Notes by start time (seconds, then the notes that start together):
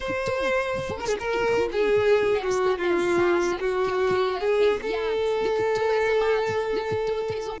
0.00 C5
1.00 A#4
1.07 G#4
1.19 A#4
1.72 G#4
2.42 F#4
2.78 F4
3.60 F#4
4.40 G#4
4.82 A4